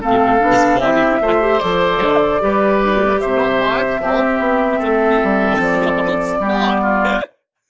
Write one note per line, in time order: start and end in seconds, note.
0.00 0.41 A3
0.00 0.39 C4
0.00 0.80 A4
0.00 0.80 F5
0.39 0.80 B3
0.39 0.79 D4
0.80 1.20 C4
0.80 1.21 E4
0.80 1.20 G4
0.80 1.59 E5
1.20 1.60 A3
1.20 1.40 F4
1.20 2.41 C5
1.40 1.60 G4
1.59 2.00 F3
1.59 2.40 A4
1.59 3.19 D5
2.00 2.40 D3
2.40 3.22 G3
2.40 4.00 G4
2.40 3.20 B4
3.19 4.03 C3
3.19 4.00 C5
3.19 5.59 E5
4.02 6.42 C4
4.02 4.39 C4
4.02 4.79 G4
4.39 4.79 B3
4.79 5.21 A3
4.79 6.39 A4
5.23 5.58 G3
5.58 6.38 F3
5.58 7.22 D5
6.39 7.19 G3
6.39 7.22 B3
6.39 6.80 G4
6.82 7.22 F4